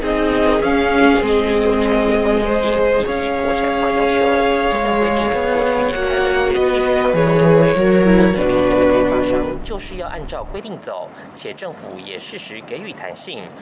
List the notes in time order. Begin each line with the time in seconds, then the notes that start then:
0.00 C4 D#4 G#4 D#5
0.59 C#4 F5
1.20 G#3 C4 D#5
2.44 G#4 C5
3.05 C#4 C#5 F5
4.71 G#3
5.32 B3
5.91 A#3 F#4 F#5
6.54 B3 B4 D#5
7.13 E3 G#4 C#5
7.75 F#3 F#4 A#4
8.05 E4
8.35 B2 D4 F#4 B4